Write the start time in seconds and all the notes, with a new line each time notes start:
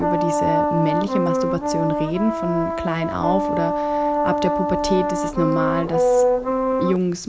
0.00 D4
1.06 C4
1.59 D4
2.13 E4
3.19 D4
5.33 C4
5.90 B3
6.41 C4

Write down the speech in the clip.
über diese männliche Masturbation reden, von klein auf oder ab der Pubertät ist es normal, dass Jungs